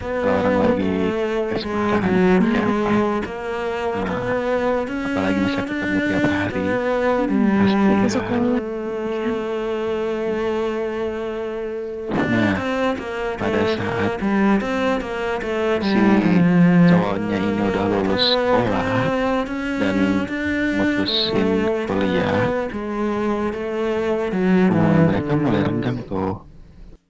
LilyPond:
\new Staff \with { instrumentName = "cello" } { \time 4/4 \tempo 4 = 74 b4 a4 gis8 fis8 gis4 | ais4 b4 cis'4 d'4 | b4 g4 a2~ | a2. d'8 c'8 |
ais8 a8 ais8 g8 c'8 ais8 a8 g8 | f4 ais4~ ais16 b8. c'4 | cis'4 d'4 a4 b4 | gis4 a4 fis8 e8 d4 | }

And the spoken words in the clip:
kalau orang lagi kasmaran kayak apa? Ah, apalagi bisa ketemu tiap hari, Hmm, pasti ya. sekolah jadi kan. Nah, pada saat si cowoknya ini udah lulus sekolah dan mutusin kuliah, hubungan mereka mulai renggang tuh.